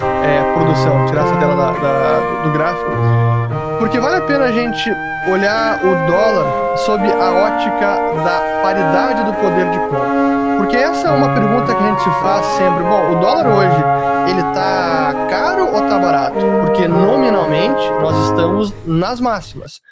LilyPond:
<<
  \new Staff \with { instrumentName = "flute" } { \time 4/4 \tempo 4 = 103 c''2. d''4~ | d''2 dis''2 | g''2. f''4~ | f''2 g''2 |
gis''4 f''2. | ais''4 gis''4. fis''8 f''4~ | f''8 fis''8 gis''4. fis''8 f''4 | dis''4 cis''4 c''4 gis'4 | }
  \new Staff \with { instrumentName = "saxophone" } { \time 4/4 g'2 a'4 ais'4~ | ais'1~ | ais'2 c''2 | ais'1 |
gis'2. cis''4~ | cis''2 c''4 gis'4~ | gis'1 | ais'4 g'4 gis'4 dis'4 | }
  \new Staff \with { instrumentName = "trombone" } { \time 4/4 dis'2 f'2~ | f'2 dis'2~ | dis'1 | d'2 dis'2~ |
dis'4 cis'2 gis'4 | fis'8 f'8 dis'8 cis'8 dis'4 cis'4~ | cis'4 dis'8 cis'8 dis'4 cis'4 | ais4 dis'2 c'4 | }
  \new Staff \with { instrumentName = "double bass" } { \time 4/4 c'4 c4 f4 ais4~ | ais4 ais,4 dis2~ | dis4 dis'8 d'8 c'8 ais8 gis4 | ais2 dis'4 cis'4 |
c'4 cis'2 cis4 | fis4 gis2 cis4 | cis'4 c'2 cis'4 | g4 dis4 gis4 gis,4 | }
>>